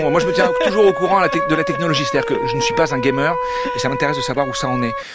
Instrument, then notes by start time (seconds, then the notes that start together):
flute
0.00 B4
0.70 C#5
2.15 A#4
2.88 B4
4.35 C#5